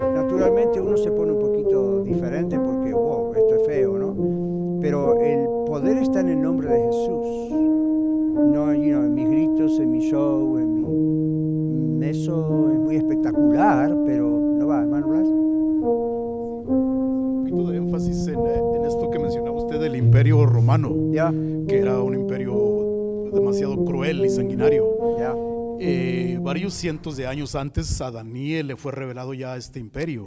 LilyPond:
\new Staff \with { instrumentName = "tuba" } { \time 4/4 \tempo 4 = 72 c'8 ais8 gis4 g8 f8 c'8 ais8 | a8 g8 f4 ais4 c'4 | ais4 dis'4 d'4 dis'4~ | dis'4 dis2 dis'4 |
d'2 dis'4 ais4 | c'4 f4 ais2 | ais,4 dis4 g4 gis4 | g8 f8 g8 a8 ais4 f4 | }